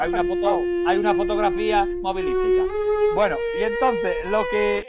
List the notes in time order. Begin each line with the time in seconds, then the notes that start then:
0.03 F4
2.16 F#4
2.69 G#4
3.21 A#4
4.25 B4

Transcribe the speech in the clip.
hay una, foto, hay una fotografía movilística. Bueno, y entonces lo que